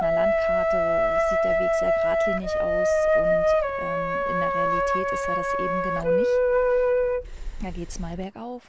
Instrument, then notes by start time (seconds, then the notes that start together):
flute
0.00 E5
2.42 D#5
3.61 C#5
6.03 B4